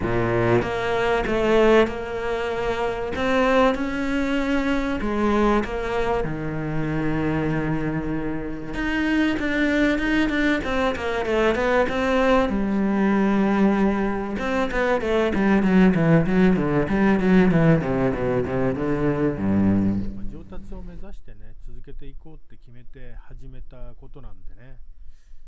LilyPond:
\new Staff \with { instrumentName = "cello" } { \time 4/4 \tempo 4 = 96 ais,4 ais4 a4 ais4~ | ais4 c'4 cis'2 | gis4 ais4 dis2~ | dis2 dis'4 d'4 |
dis'8 d'8 c'8 ais8 a8 b8 c'4 | g2. c'8 b8 | a8 g8 fis8 e8 fis8 d8 g8 fis8 | e8 c8 b,8 c8 d4 g,4 | }